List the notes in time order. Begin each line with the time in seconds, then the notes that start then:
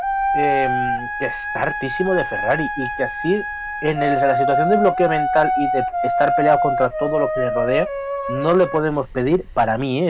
0.00 G5
0.97 G#5
3.94 F5
4.91 F#5
5.91 F5
6.89 D#5
7.86 C#5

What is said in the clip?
eh, que está hartísimo de Ferrari y que así en, el- la situación de bloqueo mental y de estar peleado contra todo lo que le rodea, no le podemos pedir, para mí, ¿eh?